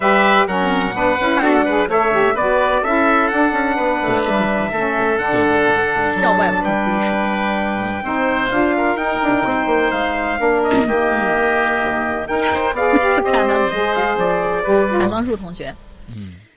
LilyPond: <<
  \new Staff \with { instrumentName = "trumpet" } { \time 4/4 \tempo 4 = 127 e''4 fis''2. | e''4 d''4 e''4 fis''4~ | fis''4 e''2 fis''4~ | fis''4 a''4 g''2~ |
g''2 f''4 g''4~ | g''4 f''4. dis''4.~ | dis''2 g''4 f''4 | dis''8 d''8 dis''8 f''8 d''2 | }
  \new Staff \with { instrumentName = "oboe" } { \time 4/4 b'4 ais'4 b'4 a'8 b'8 | cis''4 b'4 a'2 | b'2 a'2~ | a'2 b'2~ |
b'4 c''4. ais'4. | c''2 ais'4 g'4~ | g'2 ais'8 c''8 d''4 | c''2. b'4 | }
  \new Staff \with { instrumentName = "saxophone" } { \time 4/4 g'4 cis'4 d'8 e'8 fis'8 gis'8 | a'8 g'8 fis'4 e'4 d'4~ | d'2 cis'4 d'4~ | d'1~ |
d'4 dis'4 f'4 dis'4~ | dis'2 d'4 ais4~ | ais2 ais'4 gis'8 g'8~ | g'4 gis'2 g'8 f'8 | }
  \new Staff \with { instrumentName = "bassoon" } { \time 4/4 g4 fis4 b8 cis'8 d'4 | a4 b4 cis'4 d'8 cis'8 | b8 a8 g4 a4 d4~ | d4 fis4 g2~ |
g4 c'4 d'4 dis'8 d'8 | c'8 ais8 gis4 ais4 dis4~ | dis4 dis,4 dis'4 b4 | c'4 gis4 f4 g4 | }
>>